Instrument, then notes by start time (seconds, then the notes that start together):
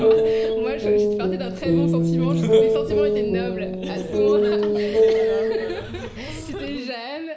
tuba
0.00 A3
0.82 G#3
1.21 F#3
1.64 E3
2.46 A3
2.89 G#3
3.28 F#3
4.11 G#3
4.92 A3